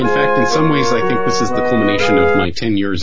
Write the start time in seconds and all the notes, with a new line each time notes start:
0.00 G#3 F4 C5 G#5
0.50 A#3 A#4 C#5
0.99 F#3 F#4
1.47 B3 B4 D#5
1.97 G#3 G#4 F5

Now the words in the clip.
In fact, in some ways, I think this is the culmination of my 10 years